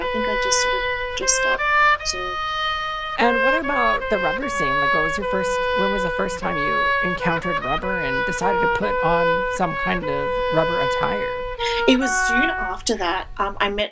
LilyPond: \new Staff \with { instrumentName = "oboe" } { \time 4/4 \tempo 4 = 150 b'2. c''4 | d''4 dis''2. | c''4 cis''4 c''4 cis''4~ | cis''4 b'2. |
cis''2 b'8 cis''8 dis''8 b'8~ | b'4 ais'4 b'2 | cis''4 b'2.~ | b'4 ais'4 fis'2 | }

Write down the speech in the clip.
I think I just sort of dressed up and observed. And what about the rubber scene? Like, what was your first, when was the first time you encountered rubber and decided to put on some kind of rubber attire? It was soon after that. Um, I met